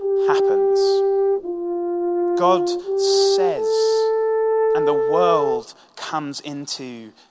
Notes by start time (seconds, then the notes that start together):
0.00 G4
1.43 F4
2.84 G4
3.54 A4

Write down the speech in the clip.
happens. God says, and the world comes into